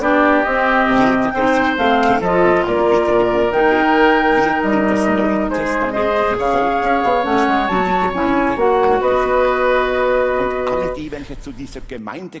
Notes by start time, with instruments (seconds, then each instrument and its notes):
0.00 bassoon B3, clarinet D4, oboe G4, flute D5
0.43 bassoon C4, clarinet C4, flute D#5
0.86 bassoon C3
1.30 bassoon C4, clarinet D#4, oboe C5, flute G5
1.77 bassoon A3, clarinet C4, flute F5
2.20 bassoon F3, clarinet F4, oboe A4, flute D#5
2.66 bassoon A#3, oboe A#4, flute D5
3.08 bassoon A#2
3.50 bassoon D#3, clarinet D#4, flute G5
4.61 bassoon G3, flute D#5
5.48 bassoon G#3, oboe G#4, flute C5
5.91 clarinet G#4, oboe C5, flute D#5
6.38 bassoon C#3, oboe C#5, flute F5
6.82 bassoon C#4
7.02 bassoon B3
7.22 bassoon A3, clarinet C#4, flute F#5
7.47 bassoon G#3
7.67 bassoon F#3, clarinet F#4, flute A5
8.13 bassoon C#4, clarinet E4, flute G#5
8.56 bassoon A#3, clarinet F#4, flute F#5
9.00 bassoon B3, oboe B4, flute D#5